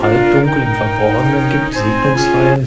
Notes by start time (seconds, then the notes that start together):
0.00 D4 F4 A#4 F5
0.44 D#4 G5
1.29 C#4
1.71 C4 C5 G#5
2.14 C#4 F4 G#4